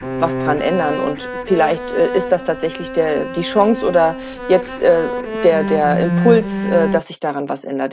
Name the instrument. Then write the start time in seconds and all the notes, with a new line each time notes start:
cello
0.01 C3
0.57 C4
1.18 B3
1.46 A3
1.74 B3
2.35 C4
4.36 B3
4.67 C4
4.81 B3
5.24 A3
5.50 G3
5.84 F3
6.41 G3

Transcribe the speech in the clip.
was dran ändern und vielleicht äh, ist das tatsächlich der die Chance oder jetzt äh, der der Impuls, äh, dass sich daran was ändert.